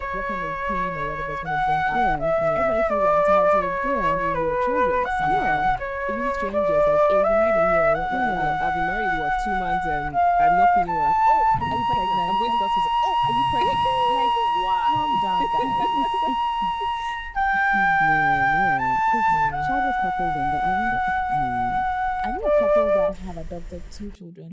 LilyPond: \new Staff \with { instrumentName = "flute" } { \time 4/4 \tempo 4 = 83 cis''2 fis''4 e''4 | d''4 cis''4 b'4 fis''4 | cis''4 d''4 e''4 fis''4~ | fis''2 f''4 a''4 |
ais''1~ | ais''1 | g''2 a''4 fis''4~ | fis''2. d''4 | }